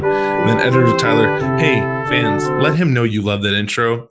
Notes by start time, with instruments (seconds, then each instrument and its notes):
0.00 tuba G3, trombone D4, horn G4, trumpet B4
0.37 tuba F#3
0.69 tuba E3, trombone C4, trumpet C5
1.03 tuba D3, trombone D4, trumpet B4
1.39 tuba C3, trombone E4, trumpet A4
2.07 tuba D3, trombone D4, horn F#4
2.43 trombone C4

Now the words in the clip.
And then, editor Tyler, hey fans, let him know you love that intro.